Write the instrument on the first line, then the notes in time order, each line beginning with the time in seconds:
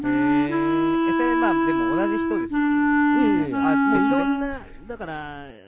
clarinet
0.00 D4
0.48 E4
2.50 D4
3.48 C#4